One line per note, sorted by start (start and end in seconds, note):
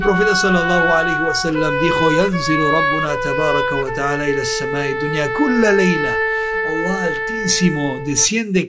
0.00 1.52 F#4
1.54 2.31 B4
2.31 3.08 C#5
3.08 3.85 B4
3.85 8.28 A4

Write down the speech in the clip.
profeta sallallahu alaihi wasallam dijo, Yanzilu Rabbuna tabaraka wa ta'ala ila samai dunya kulla. Allah Altísimo desciende